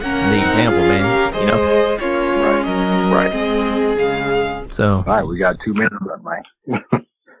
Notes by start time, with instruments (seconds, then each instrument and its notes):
0.00 cello A#3, viola C#4, violin A#4 F#5
0.35 cello C4, viola D#4
0.66 cello C#4, viola F4, violin G#4 F5
0.98 viola G4, violin A#4
1.32 cello G#3, viola G#4, violin C5 D#5
1.99 cello A#3, viola C#4, violin F4 C#5
2.34 cello G#3
2.63 cello F#3, violin A#4 D#5
3.30 cello G#3, viola C4, violin G#4
3.95 cello C#3, viola G#3, violin F5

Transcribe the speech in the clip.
the example, man. You know. Right. Right. So. All right, we got two minutes left, Mike.